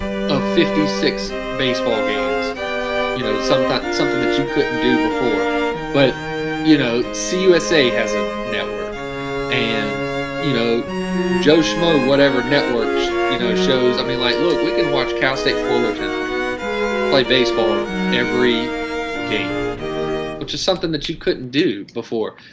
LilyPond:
<<
  \new Staff \with { instrumentName = "violin" } { \time 4/4 \tempo 4 = 94 d''2 dis''4 f''4 | g''4 dis''4 f''4 g''4 | f''4 g''2 dis''4~ | dis''2 f''2~ |
f''4 ais''4 gis''4 fis''4 | f''4 dis''4 d''2 | dis''8 f''8 fis''4 f''4 d''4 | fis''4 f''2 dis''4 | }
  \new Staff \with { instrumentName = "violin" } { \time 4/4 b'2 c''2 | d''4 c''4 ais'2~ | ais'2. c''4~ | c''2 cis''2~ |
cis''2 c''4 ais'4 | gis'8 cis''8 ais'2. | gis'4 fis'4 b'4 ais'4~ | ais'2~ ais'8 gis'8 g'4 | }
  \new Staff \with { instrumentName = "viola" } { \time 4/4 g'2. gis'4 | g'2 f'4 dis'4 | d'4 dis'2. | gis'1~ |
gis'4 fis'8 f'8 dis'4 cis'8 dis'8 | f'4 fis'4 f'2 | dis'2 gis'8 fis'8 f'4 | dis'2 d'4 ais4 | }
  \new Staff \with { instrumentName = "cello" } { \time 4/4 g2 c'2 | b4 c'4 d'4 dis'4 | ais4 dis2 gis4~ | gis2 cis2~ |
cis4 fis4 gis4 ais8 c'8 | cis'8 ais8 fis8 gis8 ais2 | b4 ais8 b8 gis4 ais8 gis8 | fis8 gis8 ais4 ais,4 dis4 | }
>>